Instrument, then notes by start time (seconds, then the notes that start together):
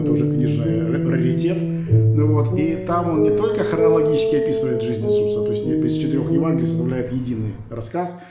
tuba
0.00 D3
0.61 E3
1.89 A2
2.50 F#3
3.13 G#3
3.76 A3
5.01 G#3
5.62 D#3
6.26 E3